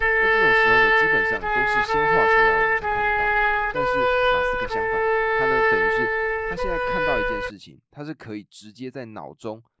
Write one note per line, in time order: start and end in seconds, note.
0.00 1.39 A4
1.42 1.87 G#4
1.87 2.81 A4
2.82 3.74 G#4
3.74 4.67 B4
4.69 6.57 A4
6.57 7.50 B4